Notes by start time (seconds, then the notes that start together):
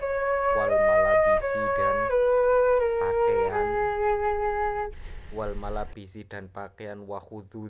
0.00 C#5
0.69 D#5
1.41 C#5
2.10 B4
2.79 A#4
3.50 G#4